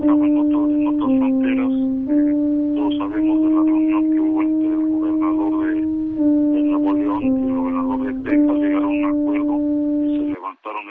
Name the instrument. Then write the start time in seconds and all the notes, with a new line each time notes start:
tuba
0.00 D4
1.03 C4
2.06 D4
3.10 D#4
6.16 D4
7.21 C4
8.28 D4